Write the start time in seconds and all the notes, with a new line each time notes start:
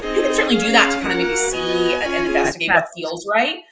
0.00 C4 D#4 G#4 D#5
0.50 C#4 F5
1.02 A#3 A#4 F#5
1.27 F#4
1.51 B3 D#5 G#5
2.03 C#4 F4 C#5
2.26 G#4